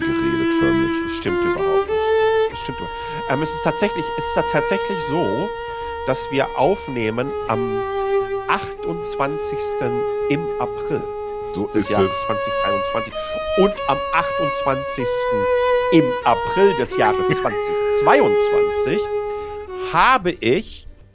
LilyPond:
\new Staff \with { instrumentName = "violin" } { \time 4/4 \tempo 4 = 96 e'2 f'8 g'8 a'4 | ais'1~ | ais'2.~ ais'8 gis'8 | g'2 gis'2~ |
gis'2. cis''4~ | cis''4 dis''4 cis''2 | b'2 ais'4 fis'4 | gis'2.~ gis'8 fis'8 | }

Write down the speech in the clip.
geredet, förmlich. Das stimmt überhaupt nicht. Das stimmt überhaupt ähm, es ist tatsächlich, es ist tatsächlich so, dass wir aufnehmen am 28. im April So des Jahres es. 2023 und am 28. im April des Jahres 2022 habe ich